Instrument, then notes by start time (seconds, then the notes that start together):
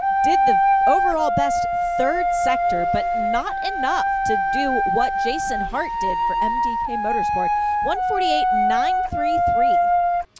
flute
0.00 G5
1.17 F5
3.44 G5
5.74 A#5
6.86 G#5
7.94 F#5
9.10 F5